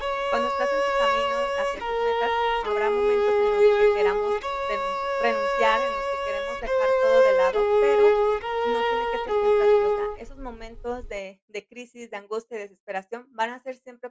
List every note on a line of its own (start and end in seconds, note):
0.00 1.76 C#5
1.80 2.64 A#4
2.64 4.41 G#4
4.41 6.62 C#5
6.66 7.52 C5
7.52 8.40 G#4
8.41 9.27 A#4
9.27 10.15 G#4